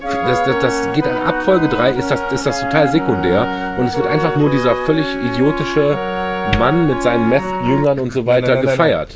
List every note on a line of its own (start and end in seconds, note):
0.00 0.22 C#4
0.00 0.47 G#4
0.00 0.98 C#5
0.00 0.47 F5
0.22 0.46 B3
0.47 0.97 A#3
0.47 0.96 C#4
0.47 2.44 F#5
0.98 1.45 B3
0.98 1.96 D#4
0.98 1.21 B4
1.21 1.45 F#4
1.45 1.94 G#3
1.45 1.95 B4
1.95 2.43 C#4
1.95 3.92 C#4
1.95 2.43 A#4
2.43 2.92 C#3
2.43 2.93 G#4
2.43 2.94 F5
2.92 3.90 F#3
2.92 3.93 A#4
2.92 4.40 F#5
3.91 4.40 A#3
3.91 5.41 F#4
3.91 4.39 C#5
4.39 4.89 B3
4.39 4.88 D#5
4.39 5.88 G#5
4.89 5.87 C#4
4.89 7.85 C#5
5.41 5.90 F4
5.90 6.86 F#3
5.90 6.88 A#4
5.90 6.87 F#5
6.86 7.36 C#4
6.86 7.37 F4
6.86 7.36 G#5
7.36 7.85 F#3
7.36 7.63 F#4
7.36 7.85 A#5
7.63 7.85 F4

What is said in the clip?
das, das, das geht an ab Folge 3 ist das, ist das total sekundär und es wird einfach nur dieser völlig idiotische Mann mit seinen Meth-Jüngern und so weiter gefeiert.